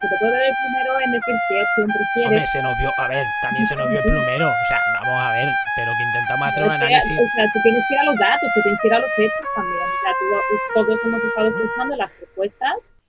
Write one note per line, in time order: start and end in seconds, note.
0.00 1.21 G5
1.21 1.84 F5
1.87 3.11 G5
3.11 3.75 G#5
3.75 4.38 D#5
4.38 5.01 F5
5.02 5.65 G5
5.65 6.25 G#5
6.25 6.88 G5
6.92 7.54 G#5
7.54 8.16 G5
8.16 8.78 F5
8.78 9.42 D#5
9.43 10.06 C#5
10.06 10.69 C5
10.69 11.95 A#4